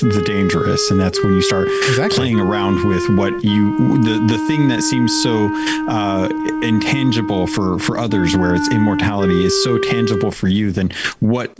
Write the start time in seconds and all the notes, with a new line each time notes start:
0.00 G#4
1.12 G4
2.29 F4
3.43 D#4
8.06 D4
9.16 G4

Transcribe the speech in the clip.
the dangerous, and that's when you start playing around with what you the the thing that seems so uh, intangible for for others, where it's immortality, is so tangible for you. Then what